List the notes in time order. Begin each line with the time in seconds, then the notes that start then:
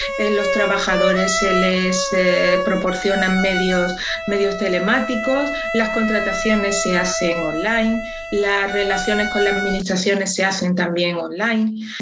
0.00 C#5
0.88 D5
1.15 E5
1.73 C#5
2.86 F#5
4.06 E5
8.65 F#5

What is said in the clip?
eh, los trabajadores se les eh, proporcionan medios, medios telemáticos, las contrataciones se hacen online, las relaciones con las administraciones se hacen también online.